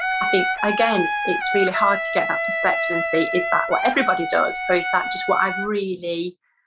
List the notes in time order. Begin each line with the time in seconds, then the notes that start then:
0.00 F#5
0.57 G#5
1.41 F#5
1.73 E5
3.71 F#5
3.80 G5
3.98 F#5